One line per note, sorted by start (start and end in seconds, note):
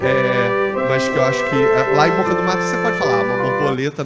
0.00 0.73 G3
0.00 1.49 G4
0.00 0.73 B4
0.00 0.76 D5
0.73 1.12 C4
0.73 2.98 C5
0.73 2.25 E5
1.13 1.51 B3
1.51 1.85 A3
1.51 3.01 A4
1.85 2.22 G3
2.25 3.00 F3
2.25 3.74 D5
2.98 3.74 G3
2.98 3.37 G4
2.98 3.73 B4
3.37 3.74 F4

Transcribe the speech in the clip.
é, mas que eu acho que eh, lá em Boca do Mato você pode falar, ah, uma borboleta